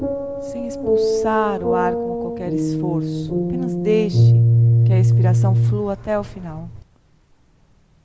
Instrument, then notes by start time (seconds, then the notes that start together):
tuba
0.00 C#4
0.83 A3
1.62 A#3
2.45 D#3
3.30 F3
4.12 A#2